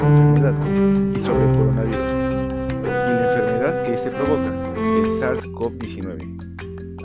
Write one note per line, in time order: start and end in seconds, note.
0.00 0.63 D3
0.64 1.27 G3
1.28 1.90 C3
1.90 2.85 C4
2.87 4.12 B3
4.12 4.75 C4
4.76 5.39 A3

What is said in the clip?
la enfermedad y sobre el coronavirus y la enfermedad que se provoca, el SARS-CoV-19.